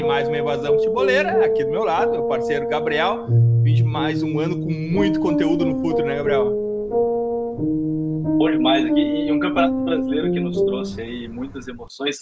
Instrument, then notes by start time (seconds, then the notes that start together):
tuba
0.00 A#3
0.65 A3
0.97 G3
1.30 A3
1.97 A#3
3.27 A#2
3.92 D#3
4.95 D#4
5.26 D4
5.58 C4
5.89 A#3
6.24 G#3
6.91 A#3
7.58 D#3
8.24 D#4
8.88 D4
9.55 C4
10.21 F3
10.55 G3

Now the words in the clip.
em mais uma invasão futeboleira. Aqui do meu lado, meu parceiro Gabriel. Vim de mais um ano com muito conteúdo no futuro, né, Gabriel? Bom demais aqui. E um campeonato brasileiro que nos trouxe aí muitas emoções,